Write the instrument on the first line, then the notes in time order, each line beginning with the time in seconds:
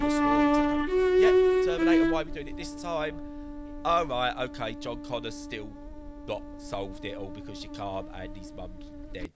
viola
0.00 D4
0.87 F#4
1.77 E4
2.21 D4